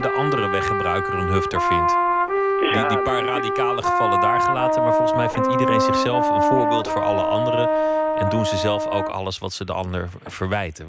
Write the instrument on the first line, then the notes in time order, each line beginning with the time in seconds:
trombone
0.00 G4
1.54 F4
2.28 G4
3.82 F4
4.57 D#4
5.35 C4
6.09 D4
6.86 D#4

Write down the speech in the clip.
de andere weggebruiker een hufter vindt. Die, Ja, die paar radicale gevallen daar gelaten, maar volgens mij vindt iedereen zichzelf een voorbeeld voor alle anderen. En doen ze zelf ook alles wat ze de ander verwijten.